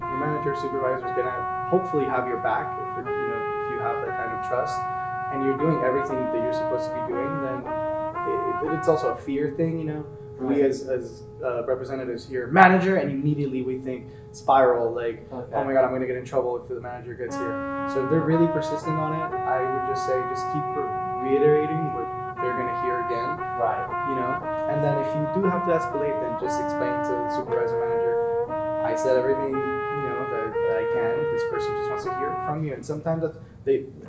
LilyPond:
\new Staff \with { instrumentName = "trombone" } { \time 4/4 \tempo 4 = 59 f'4 fis'2 gis'4 | fis'4. f'8 dis'4 cis'8 dis'8 | f'8 fis'8 gis'2.~ | gis'1~ |
gis'4 cis'4 dis'8 f'8 fis'4~ | fis'2 f'4 fis'8 f'8 | dis'4 f'8 dis'8 d'4 ais4 | dis'4 gis'4 ais'4 gis'8 fis'8 | }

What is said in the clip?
your manager, supervisor is gonna hopefully have your back if it, you know if you have that kind of trust, and you're doing everything that you're supposed to be doing, then it, it's also a fear thing. You know, we as as uh, representatives here, manager, and immediately we think spiral. Like, Okay. oh my god, I'm gonna get in trouble if the manager gets here. So if they're really persistent on it, I would just say just keep re- reiterating what they're gonna hear again Right. you know and then if you do have to escalate then just explain to the supervisor manager i said everything you know that, that i can this person just wants to hear it from you and sometimes they